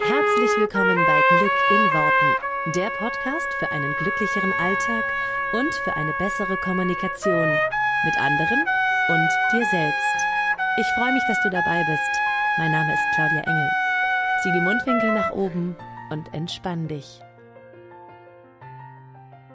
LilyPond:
\new Staff \with { instrumentName = "trumpet" } { \time 4/4 \tempo 4 = 125 gis'4. ais'8 c''4 cis''4 | c''4 cis''2.~ | cis''1~ | cis''2. dis''4 |
gis''2 fis''2 | gis''2 fis''2 | gis''1 | fis''2. e''4 | }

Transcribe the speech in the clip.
Herzlich willkommen bei Glück in Worten, der Podcast für einen glücklicheren Alltag und für eine bessere Kommunikation mit anderen und dir selbst. Ich freue mich, dass du dabei bist. Mein Name ist Claudia Engel. Zieh die Mundwinkel nach oben und entspann dich.